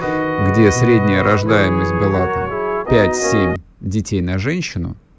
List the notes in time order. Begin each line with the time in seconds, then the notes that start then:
0.00 D#3 F#4 B4 D#5
0.37 C#3
0.74 B2
1.40 E3 C#5
1.47 G#4
2.13 F#3 F#4 A#4
2.49 E4 G#4
2.85 B3 D#4 F#4 D#5
3.20 A#3 C#4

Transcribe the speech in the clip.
где средняя рождаемость была там 5-7 детей на женщину,